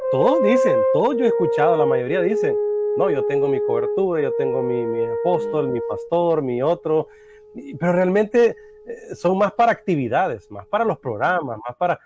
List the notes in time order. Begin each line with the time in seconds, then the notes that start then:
0.00 C5
1.03 A#4
2.05 G#4
4.12 A#4
6.13 G#4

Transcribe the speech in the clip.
todos dicen, todos yo he escuchado, la mayoría dicen, no, yo tengo mi cobertura, yo tengo mi, apóstol, mm. mi pastor, mi otro, pero realmente eh, son más para actividades, más para los programas, más para...